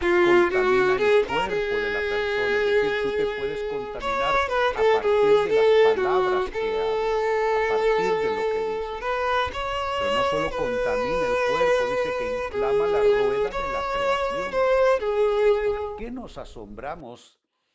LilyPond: \new Staff \with { instrumentName = "violin" } { \time 4/4 \tempo 4 = 120 f'4 fis'4 gis'8 ais'8 gis'4~ | gis'1 | cis''4 b'8 a'8 gis'4 a'4 | fis'4 a'2.~ |
a'2 b'4 cis''4~ | cis''4 b'2.~ | b'4 gis'2 cis''4~ | cis''4 c''4 gis'2 | }